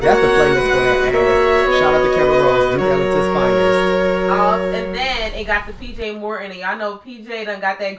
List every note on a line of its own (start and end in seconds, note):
0.00 0.56 A#3
0.00 5.01 F#4
0.00 0.55 C#5
0.00 1.12 F#5
0.55 1.11 G#3
0.55 1.11 B4
1.11 1.64 A#3
1.11 2.22 C#5
1.11 1.69 E5
1.64 2.75 B3
1.70 2.78 D#5
2.22 2.78 B4
2.78 5.01 F#3
2.78 5.02 A#4
2.78 5.00 C#5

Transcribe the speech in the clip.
That's the playlist for that That ass. is a playlist. Shout out to Kevin Ross, Duke Ellington's finest. Uh, and then it got to PJ Morton, and y'all know PJ done got that